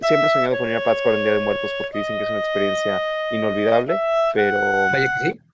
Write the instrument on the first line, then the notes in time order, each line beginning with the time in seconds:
clarinet
0.02 E5
0.50 C#5
1.92 D#5
3.86 E5
4.35 F#5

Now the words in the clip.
Siempre he soñado con ir a Pátzcuaro en Día de Muertos porque dicen que es una experiencia inolvidable, pero, Vaya que sí.